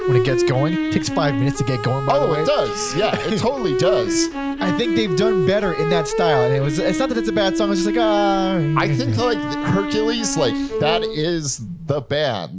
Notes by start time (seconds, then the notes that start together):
0.00 F#4
0.28 F4
0.54 D#4
1.05 C#4
1.54 G#4
3.56 F#4
4.06 E4
4.31 C#4
4.57 D4
4.83 E4
5.05 F#4
5.61 G#4
6.09 A4
6.62 D#4
7.14 E4
9.17 D4
10.16 C#4
10.69 A3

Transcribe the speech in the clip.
when it gets going. It takes five minutes to get going. By the oh, way, it does. Yeah, it totally does. I think they've done better in that style. And it was. It's not that it's a bad song. It's just like ah. I think like Hercules, like that is the band.